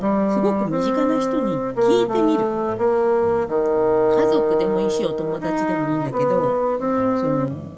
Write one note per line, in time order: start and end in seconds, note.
0.00 0.69 G3
0.69 1.74 C4
1.75 2.07 A#3
2.07 2.77 A3
2.77 3.47 A#3
3.48 5.40 D#3
5.40 6.10 D#4
6.11 6.79 B3
6.79 7.48 C4